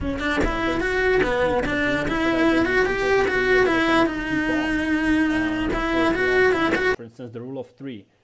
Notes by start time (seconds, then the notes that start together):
0.01 C#4
0.19 D4
0.44 E4
0.80 F#4
1.23 B3
1.65 D4
2.08 E4
2.65 F#4
2.85 G4
3.27 F#4
3.66 E4
4.06 D#4
5.73 E4
6.14 F#4
6.52 E4
6.75 F#4